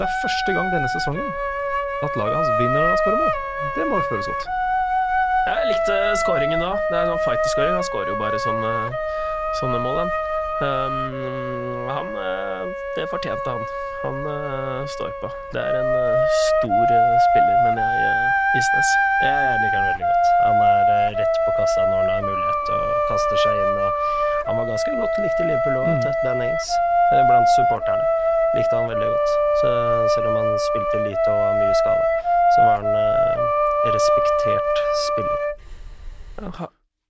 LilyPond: \new Staff \with { instrumentName = "flute" } { \time 4/4 \tempo 4 = 54 fis''4 cis''4 dis''4 cis''4 | fis''4 e''4 dis''4 cis''4 | dis''2 cis''2~ | cis''2 dis''4 f''4 |
g''2 f''4 e''4 | d''2 e''2 | f''4 e''4 d''2 | e''4 f''8 e''8 d''2 | }